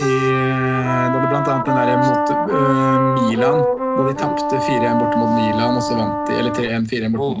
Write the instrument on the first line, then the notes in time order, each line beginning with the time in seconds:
trombone
0.00 G4
0.83 E4
1.65 D4
2.50 C4
3.34 B3
3.77 C4
4.14 D4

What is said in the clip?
i, da det blant annet den der mot uh, Milan. Da de tapte 4-1 borte mot Milan, og så vant de Eller 3-1-4-1 borte mot